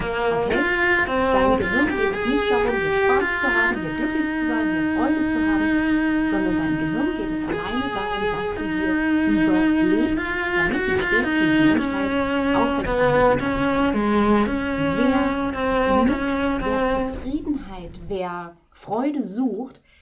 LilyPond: \new Staff \with { instrumentName = "cello" } { \time 4/4 \tempo 4 = 112 ais4 f'4 c'4 f'8 g'8 | gis'4 g'4 f'4 dis'4~ | dis'1~ | dis'2 gis'2 |
dis'2. f'4 | fis'8 f'8 dis'4 cis'2 | b4 cis'4 gis4 cis'4~ | cis'4 c'4 cis'4 c'4 | }